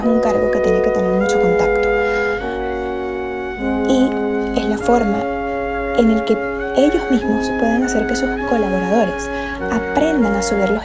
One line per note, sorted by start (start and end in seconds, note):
0.00 2.37 B3
0.00 0.60 B3
0.00 1.20 F#4
0.00 1.20 D#5
0.60 1.20 A3
1.20 2.40 G#3
1.20 2.39 G#4
1.20 2.39 F5
2.37 3.58 A#3
2.37 3.55 C#4
2.37 3.59 F#4
2.37 4.79 F#5
3.55 4.75 G#3
3.55 4.79 C4
3.55 9.58 G#4
4.79 7.19 C#4
4.79 7.21 C#4
4.79 6.59 F5
6.59 7.19 F#5
7.19 8.39 C4
7.19 8.39 D#4
7.19 7.80 G#5
7.81 8.37 F#5
8.37 10.79 C#4
8.37 9.59 C#4
8.37 9.57 G#5
9.58 10.79 F#3
9.58 10.78 A#4
9.58 10.20 F#5
10.21 10.79 F5